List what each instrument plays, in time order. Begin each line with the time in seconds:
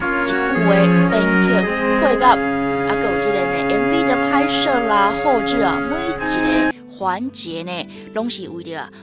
0.00 cello A#3 C#4, trumpet F4 C#5
0.28 trumpet F#4
0.54 cello F3, trumpet G#4
1.07 cello F#3, trumpet A#4 D#5
1.62 cello G#3 C4, trumpet G#4
2.20 cello C#3 C#4, trumpet F5
5.11 cello C#4
5.89 trumpet F#5
6.18 cello C4 D#4, trumpet G#5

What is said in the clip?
一句话，编曲、配乐，啊，有即个呢 MV 的拍摄啦、后置啊，每一个环节呢，拢是为着